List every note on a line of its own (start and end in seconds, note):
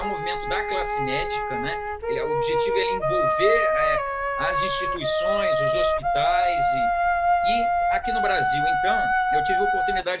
0.00 1.97 G#4
2.01 3.00 A#4
3.00 3.97 D#5
3.97 4.97 C#5
5.00 6.00 D#5
6.01 8.00 F5
8.00 10.00 F#5